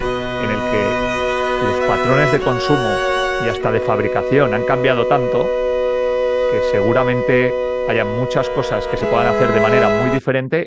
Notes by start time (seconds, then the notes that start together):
0.00 B2 F#4 B4 D#5
1.18 B3
1.80 E5
2.39 A#3 C#5 F#5
3.60 B3 B4 D#5
8.38 A#3
8.99 G#3 G#4 E5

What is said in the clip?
en el que los patrones de consumo y hasta de fabricación han cambiado tanto que seguramente haya muchas cosas que se puedan hacer de manera muy diferente